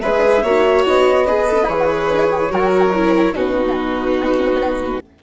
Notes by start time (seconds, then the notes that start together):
0.00 G#3 G#4 B4 E5
0.42 A#3 F#4 C#5
0.86 B3 D#5
1.27 G#4 B4
1.47 A4
1.68 E3 G#4 C#5
2.49 F#3 F#4 A#4
2.94 E4
3.34 B2 D#4 F#4 B4